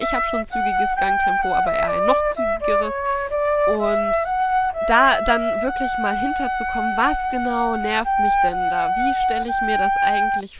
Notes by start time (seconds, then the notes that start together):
0.00 E5
0.50 F#5
0.95 G5
1.42 F#5
1.66 E5
1.87 D5
2.35 E5
2.60 D5
2.82 C#5
3.30 D5
3.78 E5
4.24 F#5
4.72 E5
5.66 F#5
8.04 G5
8.50 F#5
9.47 G5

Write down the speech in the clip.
ich habe schon zügiges Gangtempo, aber er ein noch zügigeres. Und da dann wirklich mal hinterzukommen, was genau nervt mich denn da? Wie stelle ich mir das eigentlich